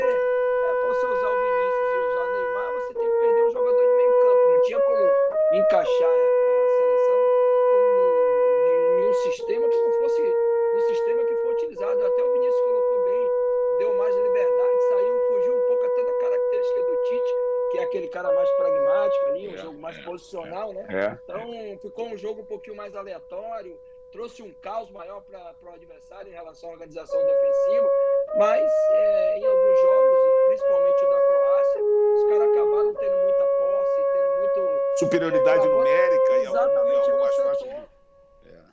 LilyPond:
\new Staff \with { instrumentName = "horn" } { \time 4/4 \tempo 4 = 51 b'2~ b'8 ais'8 b'4 | cis''8 dis''8 b'2. | ais'2 b'2~ | b'2.~ b'8 cis''8~ |
cis''8 b'2.~ b'8~ | b'2. cis''4 | dis''4 c''4 cis''4 gis'4 | cis''2 c''4 cis''4 | }